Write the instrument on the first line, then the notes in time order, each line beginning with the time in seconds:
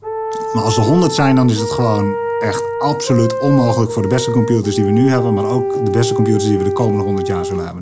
horn
0.02 A4
1.55 A#4
3.06 C5
3.86 A#4
4.63 G4